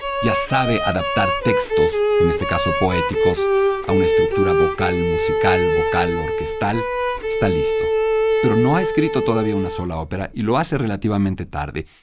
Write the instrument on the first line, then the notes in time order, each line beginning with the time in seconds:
violin
0.00 C#5
0.49 D#5
0.97 C#5
1.41 B4
1.69 A4
1.92 G#4
2.40 C#5
2.88 B4
3.13 A4
3.36 G4
3.87 A4
4.30 G4
4.78 A4
6.72 B4
7.22 A4